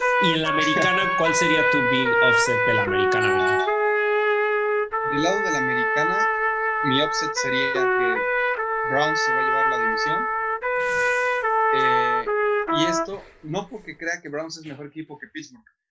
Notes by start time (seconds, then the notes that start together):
0.00 B4
0.44 C#5
1.24 B4
2.05 A#4
2.45 B4
2.87 F#4
3.66 G#4
4.91 A4
7.36 B4
7.75 F#4
8.14 B4
8.57 A4
10.61 B4
11.42 A4
12.26 G#4
12.68 E4